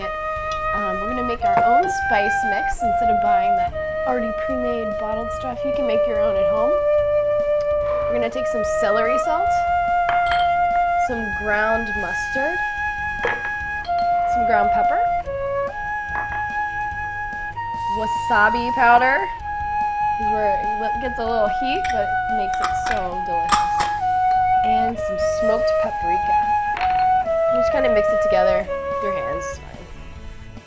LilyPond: \new Staff \with { instrumentName = "flute" } { \time 4/4 \tempo 4 = 65 dis''4. f''8 g''4 f''4 | dis''2 d''2~ | d''4 dis''4 f''2 | gis''2. f''4~ |
f''8 cis''8 gis''2 ais''4~ | ais''4 gis''2 fis''4~ | fis''4 gis''4 fis''4 dis''4 | gis''4 fis''8 e''8 dis''4 cis''4 | }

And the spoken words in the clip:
it. Um, we're gonna make our own spice mix instead of buying that already pre-made bottled stuff. You can make your own at home. We're gonna take some celery salt, some ground mustard, some ground pepper, wasabi powder, is where it gets a little heat, but it makes it so delicious. And some smoked paprika. You just kind of mix it together with your hands, it's fine.